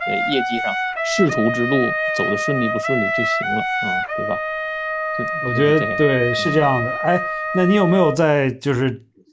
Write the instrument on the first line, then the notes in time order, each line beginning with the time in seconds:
trumpet
0.00 F5
0.31 F#5
0.96 E5
1.28 D#5
2.82 E5
3.42 F#5
4.08 D#5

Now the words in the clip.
在业绩上仕途之路走的顺利不顺利就行了啊，对吧？我觉得对是这样的，哎，那你有没有在就是